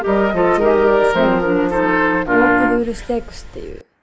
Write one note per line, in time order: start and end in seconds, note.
0.00 0.28 G4
0.00 0.33 A#4
0.00 0.85 D#5
0.06 0.32 G3
0.32 0.58 F3
0.32 0.61 F4
0.32 0.59 A4
0.58 1.13 D#3
0.58 1.14 G4
0.58 1.69 A#4
0.85 1.13 D5
1.13 2.24 F3
1.13 1.42 C4
1.13 1.40 C5
1.40 1.71 D4
1.40 1.68 A#4
1.70 2.25 D#4
1.70 2.25 A4
1.70 2.25 C5
2.25 2.81 A#2
2.25 2.80 D4
2.25 2.81 F4
2.25 2.80 A#4